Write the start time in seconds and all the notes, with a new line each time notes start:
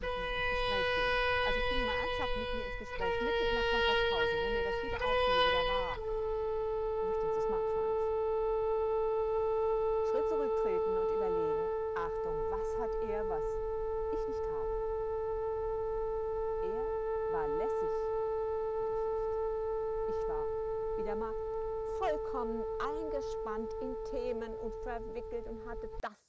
0.02 B4
2.99 A#4
5.00 B4
5.96 A4